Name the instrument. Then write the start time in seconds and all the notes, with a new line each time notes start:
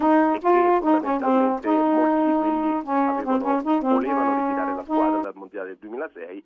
saxophone
0.00 D#4
0.42 F4
0.81 D#4
1.01 C#4
1.20 C4
1.63 D#4
2.83 C#4
3.24 C4
3.41 C#4
3.63 D#4
3.82 C4
4.02 C#4
4.86 D#4